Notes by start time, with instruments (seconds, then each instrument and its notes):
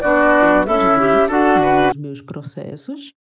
0.00 bassoon B3, clarinet D4, oboe F#4, flute D5
0.65 bassoon C#4, oboe E4, clarinet A4, flute E5
0.99 clarinet G4
1.27 bassoon D4, clarinet F#4, oboe A4, flute F#5
1.62 oboe B4